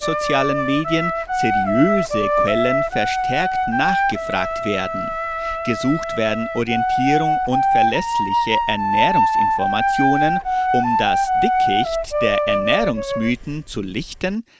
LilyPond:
\new Staff \with { instrumentName = "flute" } { \time 4/4 \tempo 4 = 144 d''2 e''4 fis''4 | e''4 d''4 e''4 fis''4~ | fis''4 g''4 e''2~ | e''1 |
fis''2 g''4 ais''4~ | ais''4 a''2 g''4~ | g''4 fis''4 a''8 g''8 fis''4~ | fis''8 e''8 d''2 cis''4 | }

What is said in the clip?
sozialen Medien seriöse Quellen verstärkt nachgefragt werden. Gesucht werden Orientierung und verlässliche Ernährungsinformationen, um das Dickicht der Ernährungsmythen zu lichten,